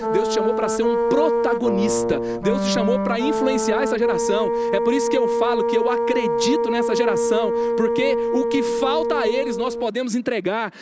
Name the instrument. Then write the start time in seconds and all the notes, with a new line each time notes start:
bassoon
0.00 A3
0.80 A#3
1.61 A#2
2.42 G3
3.18 A3
3.99 A#3